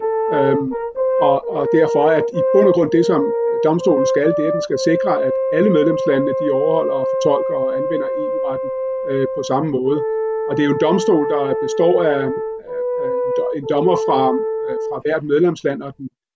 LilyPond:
\new Staff \with { instrumentName = "horn" } { \time 4/4 \tempo 4 = 128 a'4. ais'8 c''4 ais'4~ | ais'4 c''4 ais'2 | c''4 d''4 c''2~ | c''1~ |
c''1~ | c''4 a'2.~ | a'2. b'4~ | b'4 a'2. | }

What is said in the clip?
Øhm, og, og derfor at i bund og grund det, som domstolen skal, det er, at den skal sikre, at alle medlemslandene de overholder og fortolker og anvender EU-retten øh, på samme måde. Og det er jo en domstol, der består af, af, af en dommer fra, fra hvert medlemsland, og den,